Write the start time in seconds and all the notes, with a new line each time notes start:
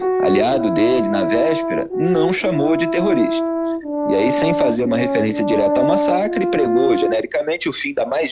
0.00 F#4
0.49 E4
1.90 F#4
2.41 E4
3.83 D4
4.83 C#4
5.26 D4
6.22 F4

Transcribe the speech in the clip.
aliado dele na véspera, não chamou de terrorista. E aí, sem fazer uma referência direta ao massacre, pregou genericamente o fim da mais